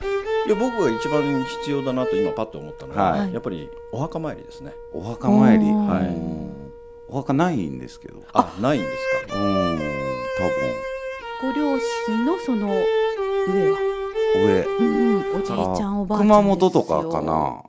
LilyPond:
\new Staff \with { instrumentName = "violin" } { \time 4/4 \tempo 4 = 123 g'8 a'8 ais'2. | a'4 ais'2.~ | ais'1~ | ais'1~ |
ais'2 c''4 d''4 | c''2. ais'4~ | ais'2 a'4 g'4~ | g'4 a'4 g'2 | }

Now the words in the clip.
いや僕が一番必要だなと今パッと思ったのは、はい。やっぱりお墓参りですね。お墓参り、はい。お墓ないんですけど。あないんですか？うん多分。ご両親のその上は、上。うん、おじいちゃんあおばあちゃんですよ。熊本とかかな。